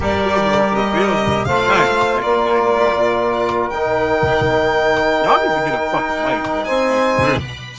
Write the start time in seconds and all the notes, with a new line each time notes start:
0.00 G3 G4 A#4 D5
0.75 D#5
1.45 A3 F4 C5 F5
2.21 A#3 A#4 D5
2.95 A#2
3.69 D#3 D#4 G5
5.92 D#4
6.64 C4 C5 G#5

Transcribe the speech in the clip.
the field goal for the Bills against the Giants back in '91. Y'all need to get a fucking life, bro. Like for real.